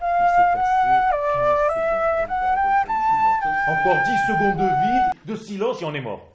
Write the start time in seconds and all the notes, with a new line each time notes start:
0.00 F5
0.55 F#5
1.11 D5
1.69 E5
2.28 F#5
2.55 G5
2.87 A5
3.41 G5
4.55 F#5